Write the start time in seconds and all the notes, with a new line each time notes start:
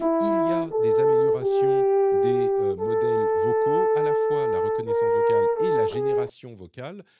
0.00 E4
0.70 A4
1.40 G4
2.77 A4
4.86 A#4
5.56 A4
5.91 G#4